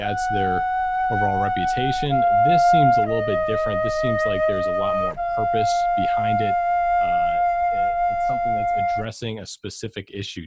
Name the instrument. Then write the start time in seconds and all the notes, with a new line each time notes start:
flute
0.00 F#5
2.08 F5
3.05 D#5
5.16 F5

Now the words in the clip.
adds to their overall reputation. This seems a little bit different. This seems like there's a lot more purpose behind it. Uh, it it's something that's addressing a specific issue.